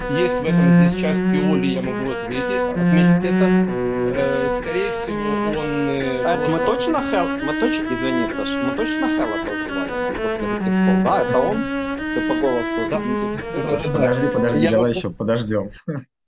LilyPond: \new Staff \with { instrumentName = "cello" } { \time 4/4 \tempo 4 = 130 b4 f4 fis2 | gis8 ais8 b4 f4 fis4 | b,4 b4 ais4 gis4 | ais4 b2 cis'4 |
dis'4 e'4 cis'4 dis'4 | e'8 dis'8 cis'8 b8 a8 gis8 fis4 | b4 cis'4 dis'4 e'4 | gis4 ais4 b2 | }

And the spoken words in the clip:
есть в этом здесь часть Пиоли, я могу ответить, отметить это. Э, скорее всего, он... Э, это просто... мы точно Хел... Мы точно... Извини, Саш, мы точно Хела позвали вот после этих слов? Да, это он? Ты по голосу да. идентифицируешь? Да, да, Подожди, подожди, Я давай вам... еще подождем.